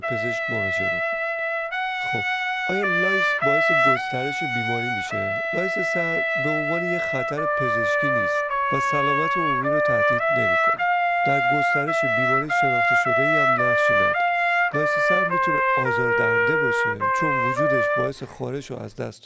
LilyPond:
\new Staff \with { instrumentName = "trumpet" } { \time 4/4 \tempo 4 = 106 e''2. fis''4~ | fis''4 d''4 e''4 fis''4~ | fis''4 e''2.~ | e''4 d''2 cis''4~ |
cis''4 d''4 e''4 f''4~ | f''4 e''4 f''4 e''4 | d''4 f''4 d''4 c''4 | ais'2 c''4 d''4 | }